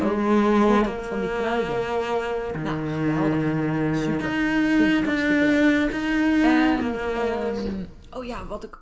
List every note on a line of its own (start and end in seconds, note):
0.00 0.85 G#3
0.85 2.54 A#3
2.55 4.19 D#3
4.19 5.04 D#4
5.05 5.89 D4
5.92 6.76 D#4
6.80 7.65 A#3